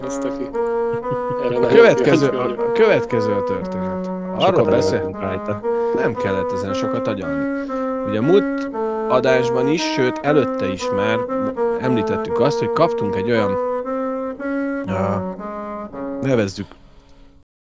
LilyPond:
\new Staff \with { instrumentName = "bassoon" } { \time 4/4 \tempo 4 = 117 cis4 ais4 b4 ais4 | gis4 ais4 b4 fis4~ | fis4 dis4 gis4 ais4 | b4 c'4 cis'4 c'4 |
cis'4 a4 ais4 dis'4 | c'4 b4 c'8 ais8 a4 | ais2 b4 c'4 | cis'4 fis4 gis4 cis4 | }